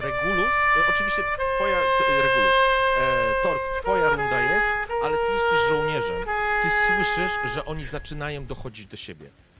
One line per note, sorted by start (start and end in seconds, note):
0.00 1.38 D5
1.38 3.82 C5
3.84 4.16 A#4
4.16 4.86 G#4
4.89 6.26 A#4
6.26 7.65 G#4